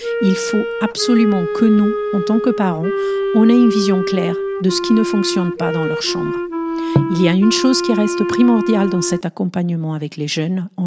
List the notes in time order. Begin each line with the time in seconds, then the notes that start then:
0.00 A#4
0.96 G#4
2.80 G4
4.65 F4
5.56 A#4
6.03 F4
6.48 E4
7.38 F4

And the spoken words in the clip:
il faut absolument que nous, en tant que parents, on ait une vision claire de ce qui ne fonctionne pas dans leur chambre. Il y a une chose qui reste primordiale dans cet accompagnement avec les jeunes en